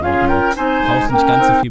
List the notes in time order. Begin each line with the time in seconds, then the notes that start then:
0.00 C#4 F4 G#4 F5
0.27 A#4 G5
0.54 C4 D#4 C5 G#5
0.82 G#3
1.08 A#3 C#4 A#4 G5
1.35 C4 D#4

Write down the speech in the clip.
Ordnung. Da brauchst du nicht ganz so viel